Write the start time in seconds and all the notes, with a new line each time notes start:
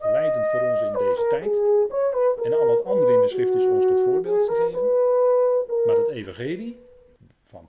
0.00 D#5
0.94 B4
1.17 A#4
1.42 G#4
1.90 C#5
2.13 B4
2.38 A#4
2.86 B4
3.31 F#4
4.24 G#4
4.48 A#4
4.73 B4
5.69 A#4